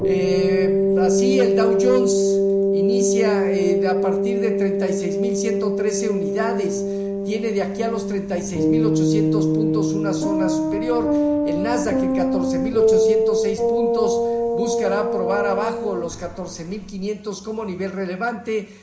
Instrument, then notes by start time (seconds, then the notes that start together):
tuba
0.00 G3
8.53 D#3
10.21 D#4
11.03 D4
11.89 C4
12.75 A3
13.56 A#3